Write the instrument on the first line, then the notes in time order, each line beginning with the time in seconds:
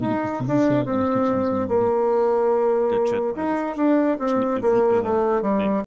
bassoon
0.00 D#4
0.47 D4
0.84 C4
1.68 A#3
3.35 D#4
3.76 D4
4.19 C4
4.61 A#3
5.03 A3
5.42 G3